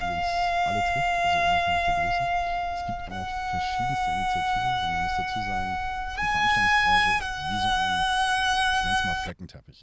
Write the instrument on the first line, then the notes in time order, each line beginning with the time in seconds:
violin
0.00 F5
3.09 F#5
6.17 G#5
7.21 F#5